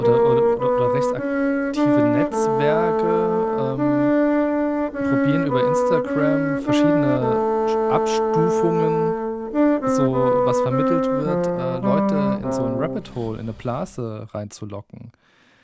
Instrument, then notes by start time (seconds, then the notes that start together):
bassoon
0.00 A#3
0.57 B3
1.17 C#4
1.74 D4
2.30 A3
3.76 D4
4.92 C#4
5.48 B3
6.03 C#4
6.65 D4
7.20 A3
9.52 D4
9.80 C4
10.11 B3
10.69 C4
11.24 F3
11.81 G3
12.41 C3